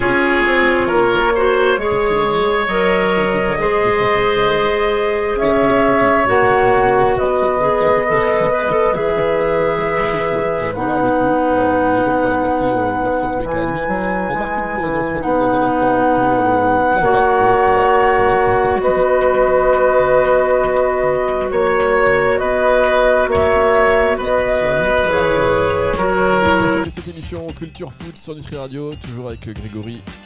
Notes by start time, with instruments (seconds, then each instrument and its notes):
0.00 bassoon C#4, clarinet F4, oboe G#4, flute C#5
0.46 bassoon C4
0.87 bassoon A#3, oboe A#4
1.35 clarinet F#4, oboe C5
1.77 bassoon G#3, clarinet G#4, oboe C#5
2.67 bassoon F#3, clarinet A#4, flute D#5
3.57 bassoon G#3, clarinet G#4, oboe C5
5.35 bassoon C#4, oboe C#5, flute E5
6.26 bassoon A#3, clarinet F#4, flute F#5
7.16 bassoon B3, oboe B4, flute D#5
7.59 clarinet G#4
8.07 clarinet A4
8.51 clarinet B4
8.71 clarinet A4
8.94 bassoon E3, clarinet G#4, flute E5
10.74 bassoon B3, clarinet D#4, flute F#5
13.41 bassoon E3, clarinet E4, flute G#5
13.87 bassoon F#3
14.33 bassoon G#3
14.81 bassoon E3
15.19 bassoon B3, clarinet D#4, flute F#5
17.00 bassoon A#3, clarinet F#4, oboe C#5
18.80 bassoon B3, oboe B4, flute D#5
21.51 bassoon A#3, flute C#5, oboe C#5
22.37 bassoon B3, oboe B4, flute D#5
23.27 bassoon A#3, oboe C#5, flute E5
24.17 bassoon B3, oboe B4, flute D#5
25.04 bassoon E3, clarinet G#4
25.10 flute C#5
25.97 bassoon F#3, clarinet F#4, oboe A#4
26.41 clarinet E4